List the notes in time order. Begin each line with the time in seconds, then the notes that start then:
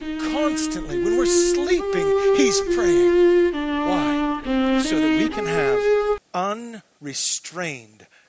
0.01 D#4
0.89 F4
1.78 G4
2.66 F4
3.53 D4
4.45 C4
4.84 D#4
5.32 G#4